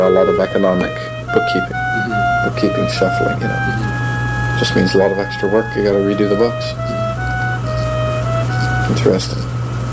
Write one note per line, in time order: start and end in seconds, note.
0.00 0.40 G#4
0.40 1.25 D#5
1.26 1.68 F5
1.71 2.09 F#5
2.09 2.51 F5
2.52 2.94 D#5
2.94 3.36 F5
3.40 3.80 G5
3.80 5.90 G#5
5.90 6.74 D#5
6.76 7.16 E5
7.16 7.58 F#5
7.63 8.23 D#5
8.23 8.44 E5
8.48 8.89 F#5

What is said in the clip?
a lot of economic bookkeeping, mm-hmm. bookkeeping shuffling. You know, mm-hmm. just means a lot of extra work. You got to redo the books. Mm-hmm. Interesting.